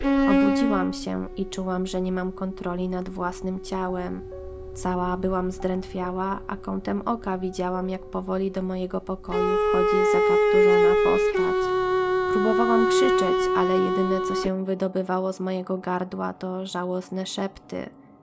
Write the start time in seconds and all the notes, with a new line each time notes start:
0.02 C#4
1.05 F#4
9.32 G#4
11.34 F#4